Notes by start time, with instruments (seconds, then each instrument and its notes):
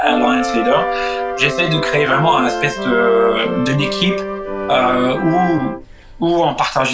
0.00 bassoon D4, clarinet A4, oboe D5, flute F5
0.34 bassoon C4
0.71 bassoon B3, clarinet G4
1.34 bassoon C4, oboe C5, flute E5
1.70 bassoon B3
2.05 bassoon A3, clarinet F4, flute F5
2.74 bassoon G3, clarinet G4, flute E5
3.40 bassoon F3, clarinet A4, flute D5
3.75 bassoon G3, clarinet G4
4.44 bassoon G2, oboe B4
4.77 clarinet F4
5.11 bassoon C3, clarinet E4, oboe G4, flute C5